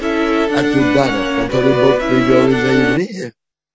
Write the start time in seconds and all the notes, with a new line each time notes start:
0.00 C#4 E4 A4 E5
0.48 D4 F#5
0.76 B4
1.00 A#3 C#4 C#5
1.48 B3 F#4 B4 D5
1.99 C#4 E4 E5
2.28 A4
2.50 D4 F#5
2.75 C#4